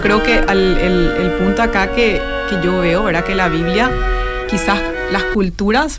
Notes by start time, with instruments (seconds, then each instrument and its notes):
0.00 double bass D#3, cello D#4, clarinet A#4, oboe G5
0.44 double bass A#3, cello D4, oboe F5
1.80 cello C#4, clarinet C#5, oboe F#5
3.12 double bass F#3, cello F#4, clarinet A#4, oboe E5
3.58 double bass B3, clarinet B4, oboe D#5
4.47 double bass E4, cello E4, oboe G#5
4.92 double bass D#4, cello F#4, oboe F#5